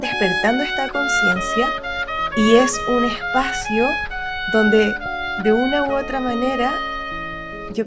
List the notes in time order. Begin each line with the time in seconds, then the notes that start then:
0.02 G#5
0.46 F#5
0.93 F5
1.35 D#5
1.83 F5
2.07 D#5
2.31 C#5
2.72 D#5
3.20 F5
3.42 F#5
3.64 G#5
4.10 F#5
5.00 F5
5.43 F#5
5.89 D#5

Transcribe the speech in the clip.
despertando esta conciencia y es un espacio donde de una u otra manera yo